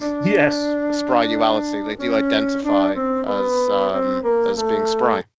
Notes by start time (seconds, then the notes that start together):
0.00 D4
1.98 C#4
2.63 D4
2.94 C4
3.25 B3
3.92 C4
4.22 A#3
4.55 A3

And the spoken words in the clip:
Yes. Spry duality. They do identify as um, as being spry.